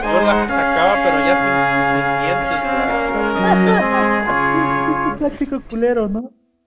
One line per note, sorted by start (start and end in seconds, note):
0.00 0.48 G#3
0.00 0.48 D#4
0.00 0.46 C5
0.00 0.25 G#5
0.27 0.49 F#5
0.47 3.77 C#4
0.47 1.40 C#4
0.47 2.87 G#4
0.47 3.33 F5
1.40 2.43 C#3
2.43 2.65 C#4
2.65 2.87 C4
2.88 3.13 A#3
2.88 3.79 A#4
3.13 3.36 G#3
3.33 3.80 F#3
3.33 4.25 D#5
3.77 4.26 G#3
3.77 4.23 C4
3.77 5.17 G#4
4.26 5.19 C#3
4.26 5.17 F4
4.26 5.19 C#5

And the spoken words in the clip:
Yo la sacaba, pero ya sin, sin dientes, la, la tirita. Pinche plástico culero, ¿no?